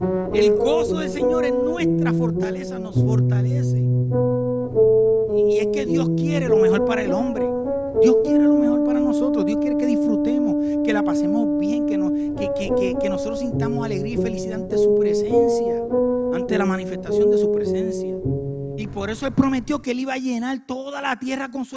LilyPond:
\new Staff \with { instrumentName = "tuba" } { \time 4/4 \tempo 4 = 102 fis8 gis8 ais8 fis8 b4 e4 | fis4 b,2 b4 | a4 gis4 e4 a8 b8 | cis'8 b8 cis'8 a8 d'2~ |
d'1~ | d'4 cis'8 b8 cis'4 cis4 | fis4 gis4 ais4 b4 | fis4 gis4 fis4 cis4 | }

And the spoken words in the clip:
El gozo del Señor es nuestra fortaleza, nos fortalece. Y, es que Dios quiere lo mejor para el hombre. Dios quiere lo mejor para nosotros. Dios quiere que disfrutemos, que la pasemos bien, que, que, nosotros sintamos alegría y felicidad ante su presencia, ante la manifestación de su presencia. Y por eso Él prometió que Él iba a llenar toda la tierra con su